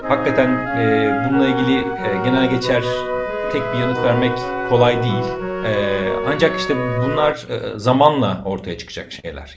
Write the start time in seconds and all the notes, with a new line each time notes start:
0.00 C4 D#4 G#4 D#5
0.65 C#4 F5
1.30 A#3 F#4 F#5
1.97 F#3 F#4 A#4
2.61 B3 B4 D#5
3.26 G#3 G#4
3.58 E5
3.90 D#3 F#4 F#5
4.39 C#3
4.74 D#3
5.07 E3
5.38 F#3 A#4 C#5
5.70 G#3 B4
6.03 A#3 C#5
6.38 F#3
6.66 B3 D#5
7.01 B4
7.16 A#4